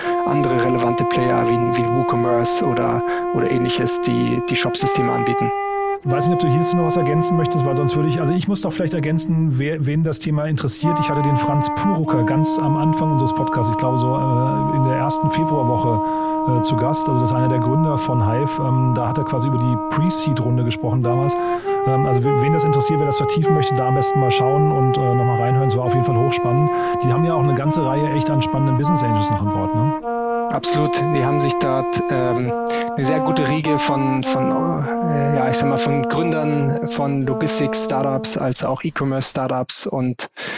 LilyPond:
\new Staff \with { instrumentName = "saxophone" } { \time 4/4 \tempo 4 = 50 f'1 | g'4 f'2 dis'4~ | dis'4 d'4 dis'2~ | dis'1~ |
dis'4. f'8 g'8 gis'4 g'8~ | g'4. f'4. dis'4 | d'8 dis'8 ais8 f'4. ais8 c'8 | d'8 c'8 ais2 a4 | }